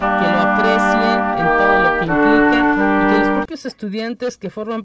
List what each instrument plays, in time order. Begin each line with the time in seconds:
0.00 bassoon G3, clarinet A#3, oboe D4, flute G4
1.37 bassoon D#3, oboe G4
2.06 bassoon D3, clarinet D4, oboe F#4, flute A4
2.75 bassoon G3, oboe G4, flute A#4